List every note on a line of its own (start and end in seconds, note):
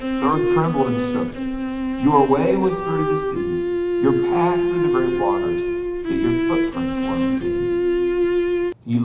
0.00 0.32 C4
0.32 0.63 F4
0.63 1.31 B3
1.34 2.68 C4
2.68 3.35 G4
3.35 6.04 F4
6.04 6.72 E4
6.72 7.40 C4
7.40 8.72 F4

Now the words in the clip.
The earth trembled and shook. Your way was through the sea, your path through the great waters, yet your footprints were unseen. You